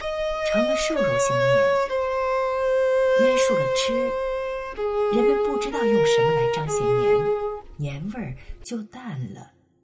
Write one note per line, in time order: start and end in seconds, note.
0.00 0.95 D#5
0.96 1.88 C#5
1.88 4.74 C5
4.76 5.71 G#4
5.71 6.65 A#4
6.65 7.61 G#4